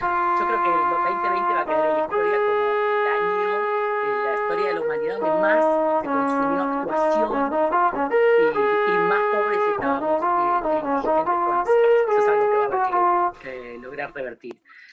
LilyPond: \new Staff \with { instrumentName = "trombone" } { \time 4/4 \tempo 4 = 144 f'1 | dis'4 gis'2.~ | gis'2.~ gis'8 ais'8~ | ais'8 dis'2 cis'4.~ |
cis'8 dis'4 cis'8 dis'8 f'8 cis'8 ais'8~ | ais'8 gis'2. cis'8 | dis'8 f'4 dis'8 cis'8 dis'8 f'4 | ais'4 gis'4. fis'8 f'4 | }